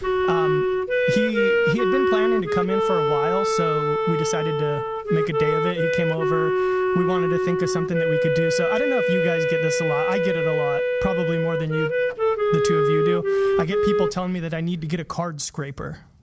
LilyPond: \new Staff \with { instrumentName = "clarinet" } { \time 4/4 \tempo 4 = 136 fis'2 b'4 ais'4 | fis'4. gis'8 a'2~ | a'2.~ a'8 gis'8 | a'4 b'4 fis'2~ |
fis'2 b'2~ | b'1~ | b'2~ b'8 ais'8 b'8 a'8 | gis'2 g'4 gis'4 | }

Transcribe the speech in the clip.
Um, he he had been planning to come in for a while, so we decided to make a day of it. He came over. We wanted to think of something that we could do. So I don't know if you guys get this a lot. I get it a lot, probably more than you, the two of you do. I get people telling me that I need to get a card scraper.